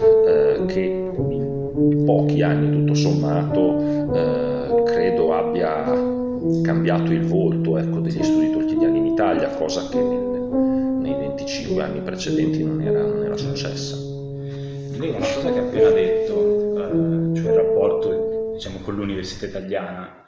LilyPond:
\new Staff \with { instrumentName = "tuba" } { \time 4/4 \tempo 4 = 103 a4 fis4 cis4 d4~ | d2 d'4 b4 | ais2 b4 e4~ | e2 dis'4 e'4 |
cis'4 b4 c'4 cis'4 | fis4 dis4 gis4 cis4~ | cis2 cis'8 b8 a4 | gis4 e4 a2 | }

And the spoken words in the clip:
eh, che in pochi anni tutto sommato eh, credo abbia cambiato il volto ecco, degli studi tolkieniani in Italia, cosa che nel, nei 25 anni precedenti non era, non era certo. successa. Lei una cosa che ha appena detto, eh, cioè il rapporto diciamo, con l'università italiana,